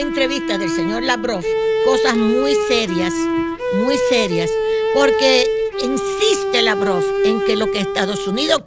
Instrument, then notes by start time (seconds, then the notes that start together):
violin
0.00 E4
1.42 A4
2.12 G#4
2.87 E4
3.58 B4
4.29 A4
5.72 G4